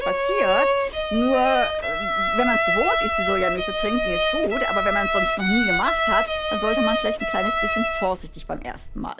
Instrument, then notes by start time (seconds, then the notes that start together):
violin
0.00 C#5
0.92 D#5
1.82 E5
3.57 D#5
4.50 E5
5.39 F#5
5.84 E5
6.26 D#5
7.20 E5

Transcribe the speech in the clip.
passiert. Nur äh, wenn man es gewohnt ist, die Sojamilch zu trinken, ist gut. Aber wenn man es sonst noch nie gemacht hat, dann sollte man vielleicht ein kleines bisschen vorsichtig beim ersten Mal